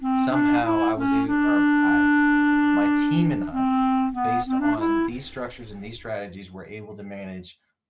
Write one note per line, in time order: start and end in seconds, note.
0.00 0.30 C4
0.30 0.62 D4
0.62 0.94 E4
0.95 1.26 C#4
1.26 3.49 D4
3.51 4.12 C4
4.12 4.44 B3
4.46 4.59 C4
4.59 4.75 D4
4.77 5.09 E4